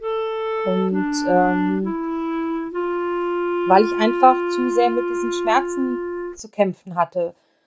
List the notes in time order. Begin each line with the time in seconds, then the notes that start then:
0.00 A4
0.90 D4
1.82 E4
2.71 F4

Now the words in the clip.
Und ähm, weil ich einfach zu sehr mit diesen Schmerzen zu kämpfen hatte.